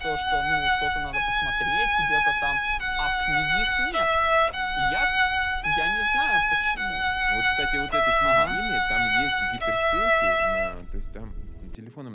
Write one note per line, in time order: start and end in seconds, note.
0.00 1.12 F#5
1.12 2.79 G#5
2.79 3.92 F#5
3.93 4.49 E5
4.53 5.63 F#5
5.63 6.76 G#5
6.76 7.89 F#5
7.91 8.46 E5
8.46 9.59 F#5
9.60 10.73 E5